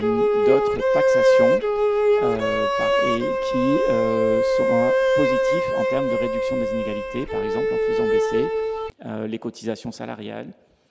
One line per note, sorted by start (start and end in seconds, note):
0.00 0.79 G#4
0.79 1.60 C5
1.60 2.39 G#4
2.39 3.20 C#5
3.20 7.25 C5
7.28 8.90 A4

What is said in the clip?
d'autres taxations et qui euh, sont positifs en termes de réduction des inégalités, par exemple en faisant baisser euh, les cotisations salariales